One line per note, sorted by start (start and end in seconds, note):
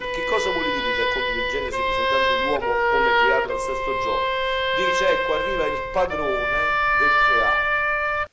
0.00 1.72 B4
1.72 2.58 C5
2.60 3.47 A#4
3.48 6.09 C5
6.09 8.26 D5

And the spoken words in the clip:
Che cosa vuole dire il racconto del Genesi presentando l'uomo come creato al sesto giorno? Dice, ecco, arriva il padrone del creato